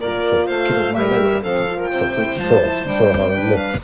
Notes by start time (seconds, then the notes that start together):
0.00 A#3 F4 A#4 D5
0.45 A3 C5 F5
0.94 G3 G4 A#4 E5
1.41 F3 C4 A4 F5
1.66 F4
1.76 A#4
1.83 G5
1.91 C3 C5
2.14 E4
2.37 F3 F4 A5
2.60 E4
2.84 G3 D4 G5
3.10 C4
3.31 D4 B4
3.56 F5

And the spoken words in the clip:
そう。けどお前が言われると。そう。そいつにそう言われるとその話もう。